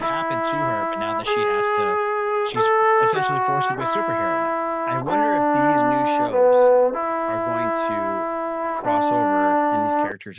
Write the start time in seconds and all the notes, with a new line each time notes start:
0.00 E4
1.26 G#4
2.55 A4
3.14 F#4
3.79 E4
5.09 D4
6.30 B3
6.93 E4
8.84 D4